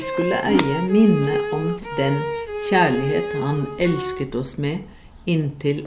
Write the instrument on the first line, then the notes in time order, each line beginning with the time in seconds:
violin
0.00 C5
0.48 A#4
0.88 G#4
1.83 A#4
2.46 G#4
3.83 F#4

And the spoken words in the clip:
skulle eie minnet om den kjærlighet han elsket oss med inntil